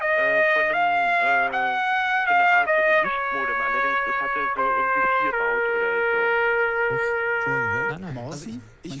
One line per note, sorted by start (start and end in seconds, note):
0.00 0.73 D#5
0.73 1.49 F5
1.52 2.26 F#5
2.26 2.64 F5
2.66 3.04 D#5
3.04 4.56 C#5
4.57 5.32 C5
5.32 7.97 A#4